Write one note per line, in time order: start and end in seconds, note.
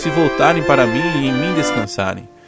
0.00 0.62 E4
0.00 0.63 G4
0.00 1.21 C5
0.00 0.60 G5
0.60 1.22 F4
0.60 0.90 F4
0.60 1.22 A5
0.90 1.21 E4
1.21 1.84 B3
1.21 1.84 D4
1.21 1.83 D5
1.21 1.55 G5
1.55 1.84 F5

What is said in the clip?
se voltarem para mim e em mim descansarem.